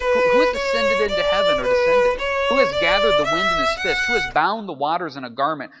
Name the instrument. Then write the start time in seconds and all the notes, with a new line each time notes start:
violin
0.00 B4
0.53 C#5
1.08 D5
1.62 B4
2.19 C#5
2.72 D5
3.24 E5
3.76 F#5